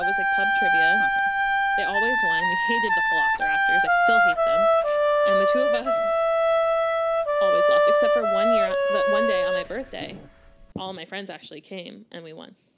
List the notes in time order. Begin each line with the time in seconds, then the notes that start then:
0.00 G5
1.93 A5
2.40 A#5
2.88 A5
3.38 G5
3.86 F5
4.35 E5
4.83 D5
5.84 E5
7.25 D5
8.21 E5
8.67 C#5